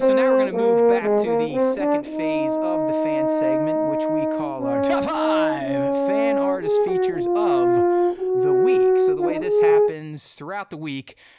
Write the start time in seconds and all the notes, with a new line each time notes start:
0.00 C4
0.52 A#3
1.01 G#3
1.23 A#3
1.51 C4
1.78 D4
2.05 D#4
4.56 C#4
5.07 D#4
5.59 C#4
6.61 G#4
6.87 F#4
7.14 F4
8.17 F#4
9.18 F4
9.27 D#4
9.40 G#4